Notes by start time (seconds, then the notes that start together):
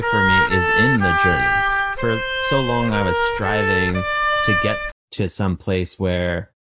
0.01 A#4
0.49 A4
0.99 G4
1.97 C5
2.92 A#4
3.42 A4
3.93 D5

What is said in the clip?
for me is in the journey. For so long, I was striving to get to some place where,